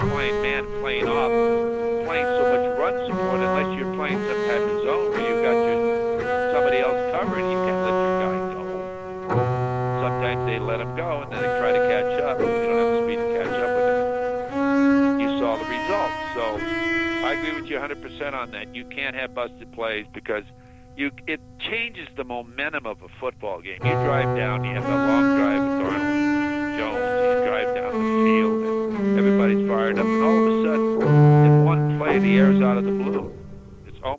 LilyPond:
\new Staff \with { instrumentName = "double bass" } { \time 4/4 \tempo 4 = 58 gis4 ais4 b4 fis4 | gis4 ais4 b4 fis4~ | fis4 b,2 b4 | ais4 b4 cis'4 dis'4 |
e'4 b2.~ | b2. b,4 | cis'4 d'4 b4 a4 | g4 a4 d4 g4 | }